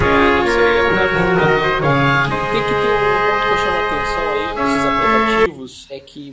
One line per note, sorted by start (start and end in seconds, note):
0.00 0.43 C#4
0.00 0.90 F4
0.00 0.45 G#4
0.00 1.36 C#5
0.43 0.88 A#3
0.43 1.61 A#4
0.91 1.14 F#3
0.91 1.82 F#4
1.14 1.37 F3
1.36 1.83 D#3
1.36 1.82 D#5
1.62 1.80 C5
1.80 2.27 C#3
1.80 5.02 G#4
1.80 2.26 C#5
1.80 2.28 F5
2.27 4.55 G#3
2.27 4.57 C5
2.27 4.55 D#5
4.55 5.01 C#4
4.55 5.46 C#5
4.55 5.46 E5
5.02 5.46 A3
5.02 5.46 A4